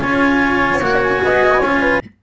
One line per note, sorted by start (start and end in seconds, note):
0.00 0.80 C#4
0.00 0.80 F4
0.00 1.21 C#5
0.00 0.80 G#5
0.80 1.20 A#3
0.80 1.62 F#4
0.80 1.01 F#5
1.02 2.00 G#5
1.23 1.61 B3
1.23 1.59 D#5
1.59 2.00 C#4
1.59 1.79 C#5
1.65 2.00 F4
1.80 2.00 B4